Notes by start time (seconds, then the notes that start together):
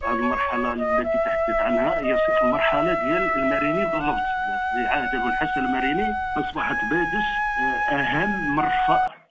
0.01 C#5
0.77 D#5
1.03 E5
2.02 D#5
2.51 E5
4.00 F#5
6.55 G#5
8.57 F#5